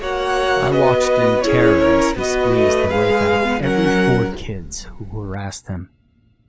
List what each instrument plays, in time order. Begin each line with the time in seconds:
0.00 cello A#3, viola F#4, violin C#5 F#5
0.71 cello B3, violin B4 D#5
1.41 cello C#4, viola E4, violin G#4 C#5
1.80 violin A#4
2.15 cello B3, viola F#4, violin B4 D#5
2.54 cello A3
2.90 cello G#3, viola G#4, violin F5
3.43 viola B3
3.60 cello F#3, viola C#4, violin A#4 F#5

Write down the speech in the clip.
I watched in terror as he squeezed the life out of every four kids who harassed him.